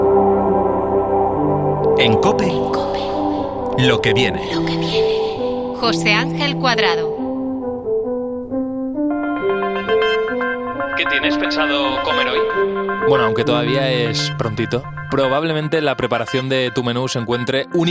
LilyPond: \new Staff \with { instrumentName = "tuba" } { \time 4/4 \tempo 4 = 134 g4 fis4 g4 d4 | a4 b4 cis'4 d'8 cis'8 | b8 a8 g8 fis8 e4 a4 | b4 e2 a4 |
c'4 b8 a8 b4 c'4 | d'4 g4 a4 b4 | cis'4 d'4. cis'8 b8 a8 | g4 a4 d2 | }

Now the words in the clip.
En COPE, lo que viene. José Ángel Cuadrado. ¿Qué tienes pensado comer hoy? Bueno, aunque todavía es prontito, probablemente en la preparación de tu menú se encuentre un